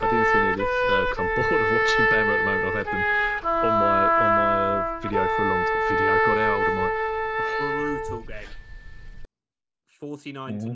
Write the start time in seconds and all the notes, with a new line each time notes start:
0.00 A4
0.58 B4
1.16 A4
2.85 G#4
3.42 E4
5.12 A4